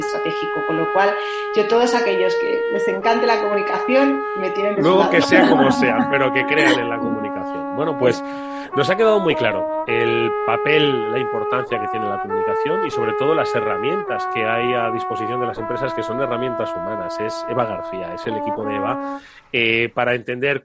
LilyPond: \new Staff \with { instrumentName = "trombone" } { \time 4/4 \tempo 4 = 100 gis'2. ais'4~ | ais'4 gis'2. | cis'1~ | cis'2~ cis'8 fis'8 e'8 dis'8~ |
dis'8 gis'2. fis'8~ | fis'8 a'4 gis'2 fis'8~ | fis'2 e'2~ | e'2~ e'8 d'8 cis'4 | }